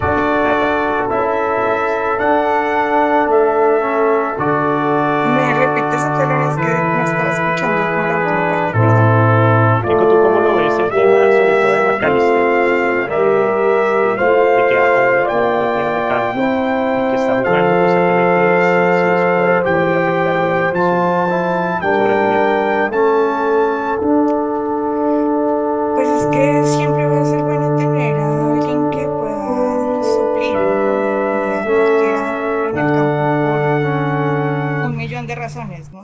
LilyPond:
<<
  \new Staff \with { instrumentName = "trumpet" } { \time 4/4 \tempo 4 = 55 d''4 e''4 fis''4 e''4 | d''2 b'2 | a'4 d''4 e''4 f''4 | e''4 f''4 g''2 |
f''2 g''4 a''4 | g''4 a''4 fis''2~ | fis''1 | e''2 fis''2 | }
  \new Staff \with { instrumentName = "horn" } { \time 4/4 a'1~ | a'2. gis'4 | e'4 f'4 g'4 f'4 | ais'4 c''4 d''4 c''4~ |
c''1 | ais'4 a'2.~ | a'2. b'4~ | b'4 a'2. | }
  \new Staff \with { instrumentName = "trombone" } { \time 4/4 fis'4 e'4 d'4. cis'8 | fis'2 e'4. d'8 | c'4 a4 ais4 c'4 | g'4 f'2 e'4 |
a'2 g'4 f'8 e'8 | d'4 cis'4 d'2~ | d'1~ | d'4 cis'4 d'4 cis'4 | }
  \new Staff \with { instrumentName = "tuba" } { \time 4/4 d'4 cis'4 d'4 a4 | d2 e2 | a,4 a4 g4 a4 | g4 a4 ais4 c'4 |
f2 e4 f4 | g4 a4 d'2 | d2 d'8 cis'8 b8 a8 | g4 a4 d2 | }
>>